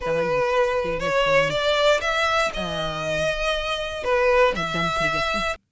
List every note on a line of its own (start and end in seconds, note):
0.00 0.99 B4
0.99 1.50 C#5
1.50 2.00 D5
2.01 2.51 E5
2.53 4.04 D#5
4.04 4.54 B4
4.55 5.56 E5